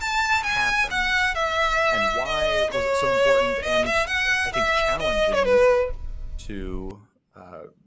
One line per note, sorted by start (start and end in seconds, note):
0.00 0.43 A5
0.43 0.88 G#5
0.90 1.34 F#5
1.34 2.24 E5
2.24 2.70 D#5
2.71 3.62 C#5
3.62 3.85 D#5
3.85 4.07 E5
4.07 4.52 F#5
4.52 4.98 E5
4.99 5.33 D#5
5.33 5.45 C#5
5.45 5.90 B4